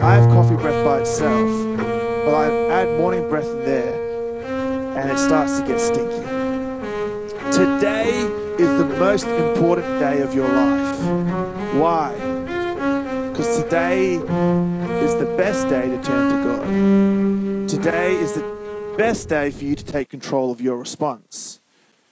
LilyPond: \new Staff \with { instrumentName = "double bass" } { \time 4/4 \tempo 4 = 101 ais,4 ais4 a4 ais4~ | ais2.~ ais8 c'8~ | c'8 cis'4 ais4 c'4 gis8~ | gis8 cis'4 gis4 cis'8 c'8 ais8~ |
ais8 c'4 cis'4 f8 fis8 gis8~ | gis8 c'8 f'8 cis'8 c'8 ais8 c'4 | f4 ais4 c'4 cis'4 | g2 gis2 | }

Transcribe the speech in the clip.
I have coffee breath by itself, but I add morning breath in there and it starts to get stinky. Today is the most important day of your life. Why? Because today is the best day to turn to God. Today is the best day for you to take control of your response.